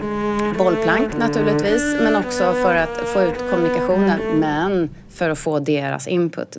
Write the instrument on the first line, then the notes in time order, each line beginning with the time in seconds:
cello
0.00 G#3
0.54 A3
1.11 D3
1.67 D4
2.22 B3
2.79 A#3
3.35 B3
3.91 G3
4.17 A3